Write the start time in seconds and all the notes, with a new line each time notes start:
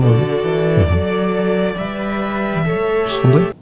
0.00 D3 F#4 A4 D5
0.43 E3
0.87 F#3 A4 D5
1.76 G3 B4 E5
2.64 A3 A4 C#5
3.08 G4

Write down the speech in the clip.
ғой деп. Мхм. сондай